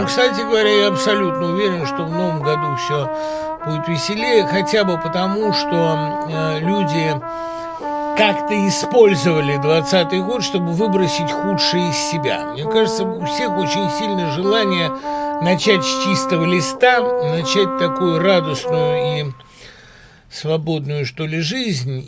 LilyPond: \new Staff \with { instrumentName = "trombone" } { \time 4/4 \tempo 4 = 100 cis'4 c'2 cis'8 dis'8 | f'4 dis'4 e'4 d'4 | e'4 d'4. cis'8 d'4 | e'4 d'2 cis'4~ |
cis'2 d'2~ | d'4 a4 d'2 | c'4 d'4 c'2 | b4 c'2 b4 | }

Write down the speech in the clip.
Ну, кстати говоря, я абсолютно уверен, что в новом году все будет веселее, хотя бы потому, что э, люди как-то использовали 20 год, чтобы выбросить худшее из себя. Мне кажется, у всех очень сильное желание начать с чистого листа, начать такую радостную и свободную, что ли, жизнь.